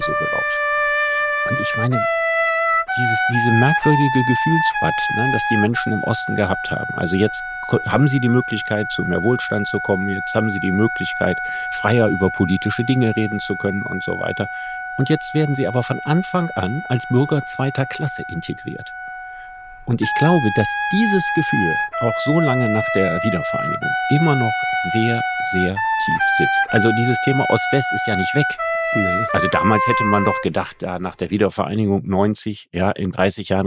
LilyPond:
\new Staff \with { instrumentName = "trumpet" } { \time 4/4 \tempo 4 = 63 d''2 e''4 fis''8 gis''8 | a''4 gis''4 fis''2~ | fis''1~ | fis''1~ |
fis''1~ | fis''4 gis''2 e''4~ | e''4 fis''2 a''8 g''8 | fis''2 e''8. d''16 c''4 | }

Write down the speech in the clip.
so gelaufen. Und ich meine, dieses, diese merkwürdige Gefühlsbad, ne, das die Menschen im Osten gehabt haben. Also jetzt haben sie die Möglichkeit, zu mehr Wohlstand zu kommen. Jetzt haben sie die Möglichkeit, freier über politische Dinge reden zu können und so weiter. Und jetzt werden sie aber von Anfang an als Bürger zweiter Klasse integriert. Und ich glaube, dass dieses Gefühl auch so lange nach der Wiedervereinigung immer noch sehr, sehr tief sitzt. Also dieses Thema Ost-West ist ja nicht weg. Nee. Also damals hätte man doch gedacht, ja, nach der Wiedervereinigung 90, ja, in 30 Jahren